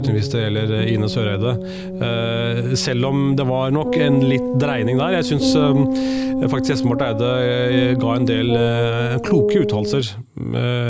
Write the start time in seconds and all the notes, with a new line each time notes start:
0.00 C#3
0.77 F#3
3.83 B3
5.39 C4
6.93 C#4
7.69 C4
8.49 A#3
9.24 G#3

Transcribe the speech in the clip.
utenriksminister, eller Ine Søreide. selv om det var nok en litt dreining der. Jeg syns faktisk Espen Barth Eide ga en del kloke uttalelser